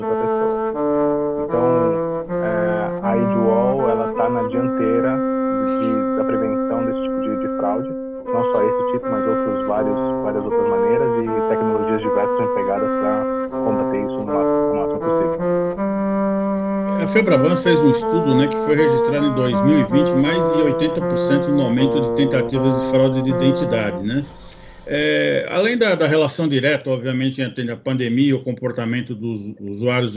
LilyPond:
\new Staff \with { instrumentName = "bassoon" } { \time 4/4 \tempo 4 = 80 a4 d4 e4 f4 | g4 a8 b8 c'2~ | c'2. b4 | c'4 c4 ais4 a4 |
b4 c'4 c4 d4 | e8 f8 g2 c'8 ais8 | a4 ais8 gis8 g8 f8 e4 | f4 ais,4 c4 f4 | }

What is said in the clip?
outra pessoa. Então, é, a Edwall ela está na dianteira de, da prevenção desse tipo de, de, fraude, não só esse tipo, mas outros vários várias outras maneiras e tecnologias diversas empregadas para combater isso no máximo, o máximo possível. A Febraban fez um estudo né, que foi registrado em 2020 mais de 80% no aumento de tentativas de fraude de identidade. Né? É, além da, da, relação direta, obviamente, entre a pandemia e o comportamento dos usuários